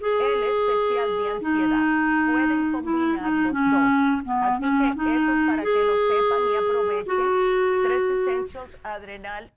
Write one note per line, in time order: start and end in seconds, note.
0.00 1.41 G#4
1.41 2.82 D#4
2.82 3.18 E4
3.20 3.51 D#4
3.51 4.21 C#4
4.24 4.58 B3
4.58 4.93 C#4
4.95 5.61 D#4
5.61 7.02 G#4
7.06 8.47 F#4